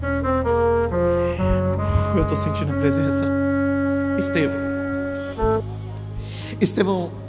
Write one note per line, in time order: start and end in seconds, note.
0.01 0.23 C#4
0.23 0.44 C4
0.44 0.88 A#3
0.90 1.35 F3
1.37 1.76 F#3
1.76 2.66 G#3
2.67 5.36 C#4
5.36 5.59 A3